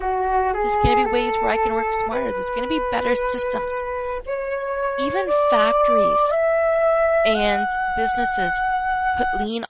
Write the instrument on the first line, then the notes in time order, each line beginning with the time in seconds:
flute
0.00 F#4
0.53 G#4
1.05 A4
2.11 B4
4.25 C#5
5.26 D5
6.30 E5
7.34 F#5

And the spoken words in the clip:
There's going to be ways where I can work smarter. There's going to be better systems. Even factories and businesses put lean